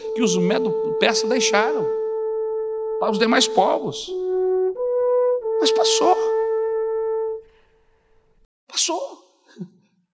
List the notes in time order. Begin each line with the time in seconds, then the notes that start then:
0.00 A4
4.07 F#4
4.75 B4
5.41 A4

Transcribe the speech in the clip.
que os medo-persas deixaram para os demais povos. Mas passou. Passou.